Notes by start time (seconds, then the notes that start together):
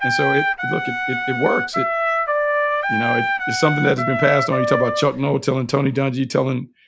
0.00 G5
0.57 F#5
1.72 E5
2.27 D5
2.82 G5
3.39 F#5
3.96 E5
4.51 D5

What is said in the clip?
And so it, it look it, it it works. It you know it, it's something that has been passed on. You talk about Chuck Noll telling Tony Dungy, telling